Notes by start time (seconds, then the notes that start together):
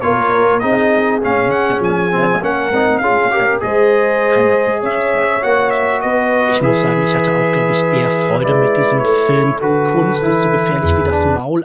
0.00 A#3 F4 A#4 C#5
0.59 C4 D#4 G#4 D#5
1.22 C#4 F5
1.50 F#5
1.79 F3 G#5
2.10 C4
2.41 A#3 C#4 A#4 F#5
2.71 C4 D#4
2.98 C#4 F4 G#4 F5
3.30 G4 A#4
3.60 G#3 G#4 C5 D#5
4.80 C#4 C#5 E5
5.41 A#3 F#4 F#5
5.70 E5
6.01 B3 B4 D#5
6.59 E3 G#4 E5
8.41 G#3 E4 D5
8.99 A3 C#5
9.35 A4
9.60 D3 F#4 B4
10.21 E3 E4
10.78 E2 G#4
11.10 D4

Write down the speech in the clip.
wie Michaela eben gesagt hat, man muss ja über sich selber erzählen und deshalb ist es kein narzisstisches Werk, das glaube ich nicht ich muss sagen, ich hatte auch, glaube ich, eher Freude mit diesem Film. Kunst ist so gefährlich wie das Maul